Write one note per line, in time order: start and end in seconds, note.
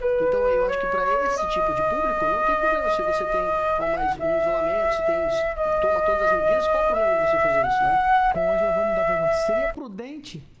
0.00 0.68 B4
0.68 1.37 C#5
1.37 3.80 D#5
3.80 3.96 E5
3.96 4.14 F#5
4.19 5.56 E5
5.56 6.93 D#5
6.93 7.63 E5
7.63 8.33 F#5
8.34 9.73 E5